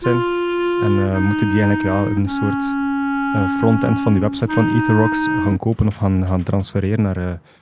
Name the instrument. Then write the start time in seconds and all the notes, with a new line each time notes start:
clarinet
0.02 F4
1.10 D#4
2.24 C#4
4.45 D#4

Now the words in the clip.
zijn. En uh, moeten die eigenlijk ja, een soort uh, frontend van die website van Etherrocks gaan kopen of gaan, gaan transfereren naar, uh,